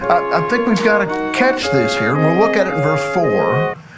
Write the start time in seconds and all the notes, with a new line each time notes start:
0.00 C#4 F4 G#4 C#5
0.54 A#3 A#4
1.06 D#4 F#4 F#5
1.34 C5
1.61 C#4 G#4 C#5 F5
2.13 C4 D#5
2.67 C#4 C#5 F5
3.19 G#3 C5 D#5
3.49 F#4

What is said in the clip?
I, I think we've got to catch this here, and we'll look at it in verse 4.